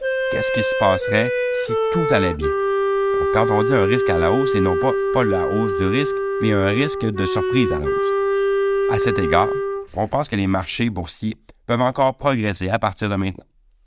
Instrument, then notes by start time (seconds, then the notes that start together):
clarinet
0.00 C5
1.00 B4
1.67 A4
2.40 G4
7.13 F#4
7.82 G4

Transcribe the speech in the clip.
qu'est-ce qui se passerait si tout allait bien? Donc, quand on dit un risque à la hausse, c'est non pas la hausse du risque, mais un risque de surprise à la hausse. À cet égard, on pense que les marchés boursiers peuvent encore progresser à partir de maintenant.